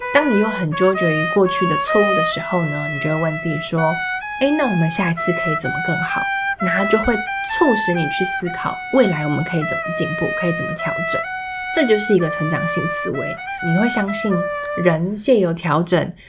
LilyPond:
\new Staff \with { instrumentName = "trumpet" } { \time 4/4 \tempo 4 = 128 b'4. cis''8 dis''4 cis''4 | dis''4 e''2. | fis''4 gis''2 e''4 | fis''4 g''4 e''4 fis''8 g''8 |
a''4 g''4 fis''2~ | fis''8 e''8 dis''2 e''4 | fis''2 d''2 | e''8 fis''16 g''16 fis''4 e''8 d''4. | }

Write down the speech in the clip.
当你又很纠结于过去的错误的时候呢，你就会问自己说：“诶，那我们下一次可以怎么更好？”那它就会促使你去思考未来我们可以怎么进步，可以怎么调整。这就是一个成长性思维。你会相信人借由调整、